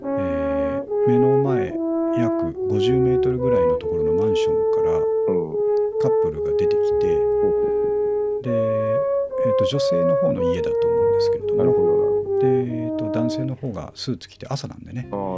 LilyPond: \new Staff \with { instrumentName = "horn" } { \time 4/4 \tempo 4 = 142 cis'2 gis'4. fis'8 | e'2 fis'2 | b'4 a'2.~ | a'4 gis'4 a'4 gis'4~ |
gis'1 | cis''2 c''4 cis''4~ | cis''8 b'8 ais'2 gis'4~ | gis'4 g'4 dis'2 | }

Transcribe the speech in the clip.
えー目の前 約50メートルぐらいのところのマンションから カップルが出てきてで、えー、と女性の方の家だと思うんですけれどう。なるほもどなるほで、えー、と男性の方がスーツ着て朝なんでね、ど。